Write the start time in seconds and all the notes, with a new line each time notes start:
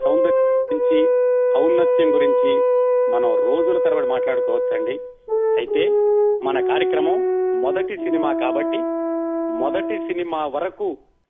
0.00 C5
0.68 B4
5.28 A4
5.67 G#4
6.40 F#4
7.96 E4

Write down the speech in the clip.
సౌందర్యం గురించి ఔన్నత్యం గురించి మనం రోజుల తరబడి మాట్లాడుకోవచ్చండి. అయితే మన కార్యక్రమం మొదటి సినిమా కాబట్టి మొదటి సినిమా వరకు